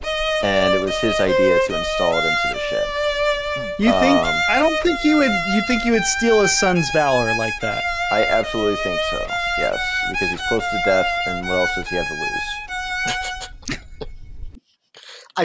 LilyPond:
\new Staff \with { instrumentName = "violin" } { \time 4/4 \tempo 4 = 142 dis''4 d''4 dis''4 c''4 | dis''4 f''4 d''2~ | d''4 dis''4 f''4 dis''8 f''8~ | f''2 g''2 |
gis''2 f''2 | dis''2 f''4 fis''4 | gis''8 fis''8 f''2 fis''4 | gis''2 fis''2 | }